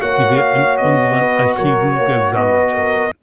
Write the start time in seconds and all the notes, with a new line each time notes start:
0.00 A#3 F#4 C#5 F#5
0.37 F5
0.77 B3 D#5
1.18 B4
1.56 F#3 A#4 C#5
1.92 A#3 C#5
2.33 B3 B4 D#5
2.73 A#4